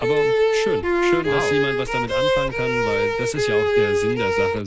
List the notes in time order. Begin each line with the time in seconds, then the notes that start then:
0.01 A4
0.82 F4
1.23 G#4
1.86 A#4
2.08 C5
2.50 A#4
3.35 G#4
4.15 A#4